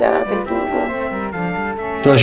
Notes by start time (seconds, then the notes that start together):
0.00 B3 G4 D5
0.24 G3 F4 B4
0.44 C4 E4 G4 E5
0.66 A#3 D4
0.87 A3 C4 C5
1.10 G3 A#4
1.31 F3 D4 A4 F5
1.56 G3
1.76 A3 C#4 E5
1.99 G4